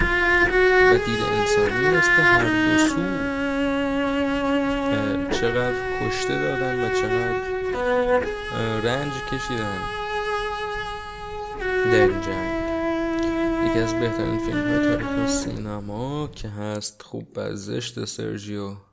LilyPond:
\new Staff \with { instrumentName = "cello" } { \time 4/4 \tempo 4 = 124 f'4 fis'4 gis'4. fis'8 | f'4 dis'4 cis'2~ | cis'2. fis'4~ | fis'1 |
b4 gis'2.~ | gis'1 | fis'4 e'2.~ | e'2 d'4 cis'4 | }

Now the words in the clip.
و دید انسانی این است که هر دو سو چقدر کشته دادن و چقدر رنج کشیدن در این جنگ. یکی از بهترین فیلم های تاریخ سینما که هست خوب و زشت سرژیو